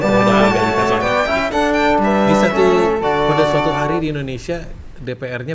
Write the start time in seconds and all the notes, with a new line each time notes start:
0.00 G3 B3 D5 A5
0.25 E4
0.49 A3 F#4 C#5
1.00 B3 D5 G5
1.26 C#4 E4 E5
1.51 D4 A4 F#5
1.72 G5
1.98 G3 B4 E5
2.49 A3 C#4 A4
3.01 D3 F#4 D5